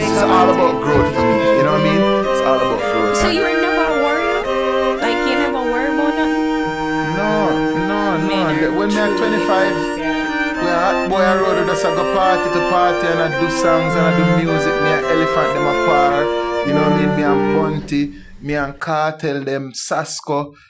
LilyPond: <<
  \new Staff \with { instrumentName = "violin" } { \time 4/4 \tempo 4 = 108 a'4. b'8 c''4 d''4 | dis''4 f''4 g''4 f''4 | dis''4 f''4 g''2~ | g''1 |
ais''2 g''4 a''4 | ais''2 a''4 g''4~ | g''8 f''4. g''4 e''4 | f''4 d''2 ais'4 | }
  \new Staff \with { instrumentName = "saxophone" } { \time 4/4 e'2 a'8 c''4 b'8 | c''4 d''4 dis''4 d''4 | c''4 ais'2.~ | ais'1~ |
ais'2. dis''4 | d''8 dis''8 d''2. | c''2 d''4 c''4~ | c''4 ais'4 a'4 g'4 | }
  \new Staff \with { instrumentName = "clarinet" } { \time 4/4 c'4. d'8 e'4 g'4~ | g'4 gis'4 ais'4. gis'8 | g'4 f'4 dis'2~ | dis'1 |
f'2 dis'4. f'8 | g'2 f'2 | e'4 a'4 g'2 | f'2 d'2 | }
  \new Staff \with { instrumentName = "cello" } { \time 4/4 a,4 a2 g4 | c'4 ais8 gis8 dis'4 ais4 | c'4 d'4 dis'2 | dis2 dis'2 |
d'2 dis'8 d'8 c'4 | g8 a8 ais8 c'8 d'8 c'8 ais4 | c'4 f4 b4 c'8 ais8 | a4 ais4 fis4 g4 | }
>>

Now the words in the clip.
It's just all about it. growth for me. You know what I mean? It's all about growth. So you were never a warrior? Like you never worry about nothing? no, no, Men no. are The- When me at twenty five, Yeah. We a hot boy I road with us. I go party to party and I do songs and I do music. Me and Elephant them a par. You know what I mean? Me and Bounty, me and Cartel them, Sasco.